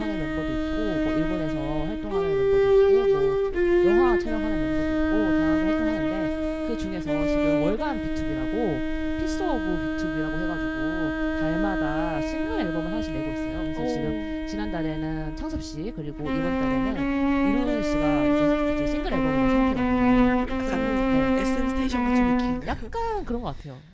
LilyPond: \new Staff \with { instrumentName = "viola" } { \time 4/4 \tempo 4 = 85 dis'2. g'4~ | g'4 f'4 dis'2~ | dis'2 d'4 dis'4~ | dis'1~ |
dis'1~ | dis'2. c'4 | cis'4 d'2 c'4 | b4 c'2 b4 | }